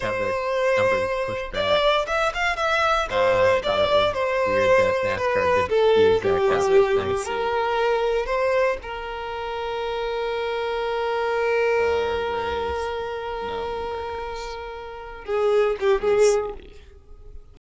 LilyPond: \new Staff \with { instrumentName = "violin" } { \time 4/4 \tempo 4 = 116 c''2. d''4 | e''8 f''8 e''4 c''4 d''4 | c''2 b'4 a'4 | g'2 ais'2 |
c''4 ais'2.~ | ais'1~ | ais'1~ | ais'4. gis'4 g'8 gis'4 | }